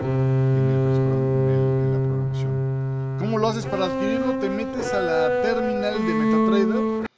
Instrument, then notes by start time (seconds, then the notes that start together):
double bass
0.00 C3
3.66 C4
4.83 B3
5.93 A3